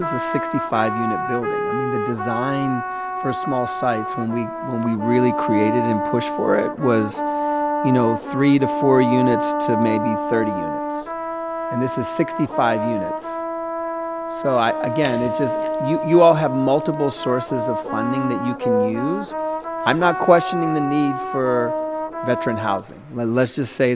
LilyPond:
\new Staff \with { instrumentName = "trombone" } { \time 4/4 \tempo 4 = 84 e'4 fis'4 gis'4 fis'4~ | fis'2 e'4 d'4~ | d'4. cis'8 d'4. cis'8 | d'2.~ d'8 e'8~ |
e'4. dis'4 e'4.~ | e'8 dis'2.~ dis'8 | e'8 dis'8 cis'4 b8 cis'8 dis'8 e'8 | fis'2 dis'4 e'4 | }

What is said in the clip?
is a 65 unit building. I mean, the design for small sites when we when we really created and pushed for it was, you know, three to four units to maybe 30 units, and this is 65 units. So I, again, it just you you all have multiple sources of funding that you can use. I'm not questioning the need for veteran housing. Let- Let's just say